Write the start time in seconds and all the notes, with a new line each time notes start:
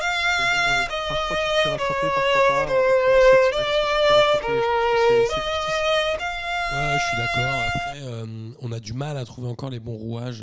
0.00 F5
0.89 D#5
1.78 C#5
2.67 C5
3.51 D5
4.42 A#4
5.29 D#5
6.18 F5